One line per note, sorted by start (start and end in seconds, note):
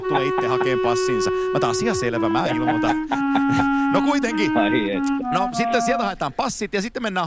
0.00 2.11 F#4
2.11 2.42 E4
2.44 3.06 D#4
3.08 4.26 C#4
4.26 4.88 D#4
4.90 5.20 C#4
5.20 5.50 B3
5.50 6.11 A#3